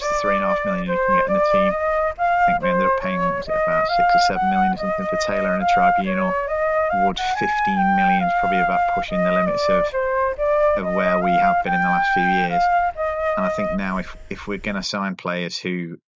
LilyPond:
\new Staff \with { instrumentName = "flute" } { \time 4/4 \tempo 4 = 139 d''2 c''4 d''4 | dis''4 f''4 c''4 cis''4 | dis''4 f''4 fis''4 dis''4~ | dis''4 f''4 cis''4 dis''4 |
f''8 fis''8 gis''4 g''4 f''4~ | f''4 dis''4 d''4 c''4 | d''4 dis''4 f''4 g''4~ | g''4 f''4 dis''2 | }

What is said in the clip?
for three and a half million and he can get in the team. Think we ended up paying was it about six or seven million or something for Taylor and a tribunal. Wood fifteen million is probably about pushing the limits of of where we have been in the last few years. And I think now, if if we're going to sign players who